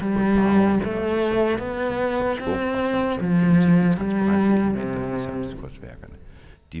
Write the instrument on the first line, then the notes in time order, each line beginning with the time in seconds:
cello
0.00 G3
0.84 A3
1.58 B3
2.39 C4
3.20 F3
3.97 G3
4.74 C3